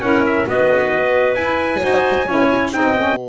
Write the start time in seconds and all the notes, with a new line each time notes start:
0.00 C#4 E4 A#4 F#5
0.25 E5
0.46 B3 F#4 B4 D#5
1.34 E4 G#5
1.80 D#4 F#4 C5
2.25 C#4 E4 C#5
2.72 C4 D#4 D#5 G5
2.96 C#4